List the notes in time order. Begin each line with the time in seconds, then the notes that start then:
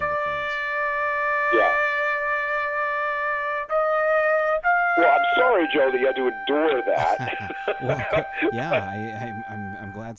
0.00 D5
3.69 D#5
4.63 F5
5.55 G5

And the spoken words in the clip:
into things. Yeah. Well, I'm sorry, Joe, that you had to endure that. well, yeah, I, am I'm, I'm glad